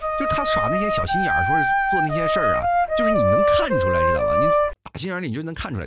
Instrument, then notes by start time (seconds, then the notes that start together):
flute
0.00 D#5
1.07 G5
2.08 D#5
2.61 F5
2.88 D#5
3.14 D5
3.69 C5
4.18 D5